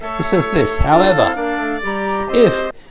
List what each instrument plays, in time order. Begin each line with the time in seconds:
0.00 bassoon A3, clarinet A4, oboe C#5, flute E5
0.90 bassoon D4, clarinet F4, oboe A4, flute F5
1.14 bassoon C4, clarinet E4
1.35 bassoon A#3, clarinet D4, oboe D5
1.57 bassoon A3
1.81 bassoon G3, clarinet G4, flute A#5
2.27 bassoon C4, oboe C5, flute D#5